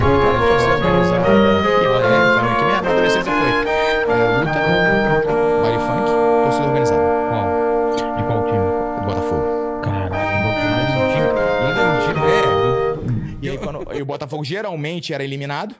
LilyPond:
<<
  \new Staff \with { instrumentName = "oboe" } { \time 4/4 \tempo 4 = 148 cis''2. dis''4~ | dis''4 f''4 cis''4 c''4 | gis''4 g''4 f''4 g''4~ | g''4 f''2.~ |
f''1~ | f''1~ | f''4 g''2. | f''2 dis''2 | }
  \new Staff \with { instrumentName = "horn" } { \time 4/4 gis'4 ais'8 c''8 cis''2 | c''2 ais'4 a'4 | ais'1~ | ais'1~ |
ais'1~ | ais'1~ | ais'2. c''4~ | c''4 ais'8 gis'8 g'2 | }
  \new Staff \with { instrumentName = "trombone" } { \time 4/4 f'2 gis'4 ais'4 | gis'8 g'8 f'2 dis'4 | f'4 dis'4 d'4 dis'4~ | dis'4 d'2.~ |
d'1~ | d'1~ | d'4 dis'2.~ | dis'4 d'4 ais2 | }
  \new Staff \with { instrumentName = "double bass" } { \time 4/4 cis'8 c'8 ais4 f4 g4 | gis4 a4 ais4 c'4 | d'4 dis'4 ais4 dis8 f8 | g8 dis8 ais2.~ |
ais1~ | ais1~ | ais4 dis'4 d'4 c'8 ais8 | gis4 ais4 dis2 | }
>>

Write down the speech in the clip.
Muito. Era de torcida costas. organizada. Ia pra Ah, baile é? funk. Minha, minha adolescência foi é, luta, baile funk, torcida organizada. Qual? De qual time? Do Botafogo. Caralho, ainda, Mais ainda de um um- time. E ainda mais de um time. É, do- E aí, quando, e o Botafogo geralmente era eliminado.